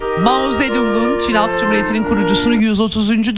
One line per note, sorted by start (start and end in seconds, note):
0.00 0.63 D#3
0.00 0.65 G4
0.00 1.31 A#4
0.00 0.65 D#5
0.66 1.31 A#3
0.66 1.66 F4
0.66 1.30 D5
1.30 1.97 F3
1.30 1.95 A4
1.30 1.95 C5
1.66 1.98 D#4
1.95 2.60 A#2
1.95 2.60 D4
1.95 2.60 A#4